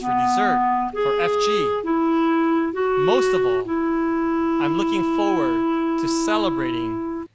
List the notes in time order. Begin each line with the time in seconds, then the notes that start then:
0.00 B3
0.93 G#4
1.83 E4
2.72 F#4
3.64 E4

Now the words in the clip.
for dessert, for FG. Most of all, I'm looking forward to celebrating